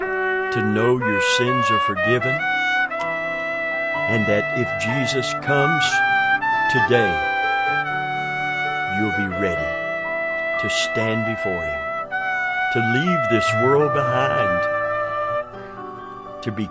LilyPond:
\new Staff \with { instrumentName = "trumpet" } { \time 4/4 \tempo 4 = 124 fis'2 b'4 cis''4 | dis''8 e''8 fis''4 e''2~ | e''2.~ e''16 fis''8.~ | fis''16 g''4 a''4 g''4.~ g''16~ |
g''16 fis''2. e''8.~ | e''1~ | e''4 fis''2 e''4~ | e''8 d''2.~ d''8 | }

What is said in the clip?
to know your sins are forgiven, and that if Jesus comes today, you'll be ready to stand before Him, to leave this world behind, to be